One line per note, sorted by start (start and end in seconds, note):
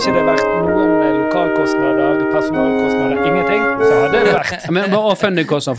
0.00 0.33 C4
0.00 3.13 D#4
0.00 1.28 G#4
0.00 0.62 C5
0.33 0.64 C#4
0.65 2.53 D#4
0.65 2.52 A#4
1.31 2.50 G4
2.50 3.14 C4
2.50 3.75 G#4
2.50 3.15 F#5
3.13 4.38 C#4
3.13 3.76 C#4
3.13 3.78 F5
3.76 4.09 A3
3.76 4.08 A4
3.76 4.38 F#5
4.10 4.38 G#3
4.10 4.38 B4